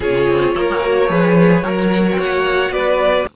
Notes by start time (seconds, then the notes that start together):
0.00 C#4 F4 G#4 C#5
0.28 C4
0.55 A#3 A#4
0.81 F#4
1.07 F3 G#4 B4
1.62 F#3 F#4 A#4
2.18 A#3 C#5 F#5
2.70 B3 B4 D5